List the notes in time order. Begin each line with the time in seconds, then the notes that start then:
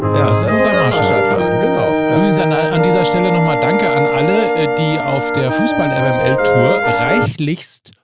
0.00 G#2 C4 D#4 G#4
0.46 G#3 G#4 C5 D#5
0.90 D4 A#4 F5
1.13 G3
1.37 F3 D#4 G5
1.83 D#3
2.74 A#3 D4 F5
5.46 D#4 G5
5.67 D4
5.95 C4 C5
6.19 A#3
6.37 G#3 F5
6.81 A#3 D4 A#4
7.06 G#4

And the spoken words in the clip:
Ja, Das ist unser Marshallplan. Marshallplan, genau. Ja. Übrigens an, an dieser Stelle nochmal Danke an alle, äh, die auf der Fußball-MML-Tour reichlichst